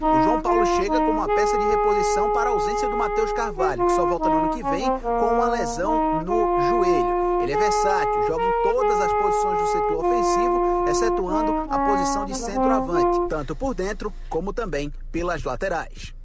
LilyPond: \new Staff \with { instrumentName = "saxophone" } { \time 4/4 \tempo 4 = 144 dis'4 f'4 dis'4 gis'4~ | gis'1~ | gis'8 fis'8 f'4 dis'4 cis'8 c'8 | ais2 dis'4 f'4~ |
f'2 gis'2 | ais'4 gis'2. | f'2. dis'4 | cis'4. c'16 ais16 c'4 f'4 | }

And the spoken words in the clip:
O João Paulo chega como uma peça de reposição para a ausência do Matheus Carvalho, que só volta no ano que vem com uma lesão no joelho. Ele é versátil, joga em todas as posições do setor ofensivo, excetuando a posição de centroavante, tanto por dentro como também pelas laterais.